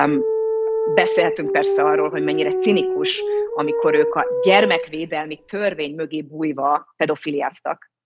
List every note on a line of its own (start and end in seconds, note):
0.00 1.40 A4
1.40 2.09 G4
2.09 3.13 F#4
3.14 3.48 G#4
3.48 4.17 A#4
4.18 4.88 B4